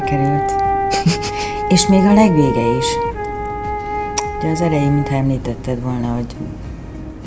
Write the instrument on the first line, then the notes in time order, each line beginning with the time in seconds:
flute
0.00 G4
1.06 G#4
2.09 A#4
3.14 G#4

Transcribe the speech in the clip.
került. És még a legvége is. Ugye az elején, mintha említetted volna, hogy